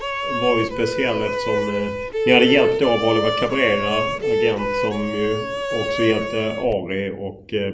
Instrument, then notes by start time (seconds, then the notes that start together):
violin
0.00 C#5
0.69 B4
2.12 A4
2.81 D5
3.49 C#5
4.21 A4
4.57 B4
4.90 C#5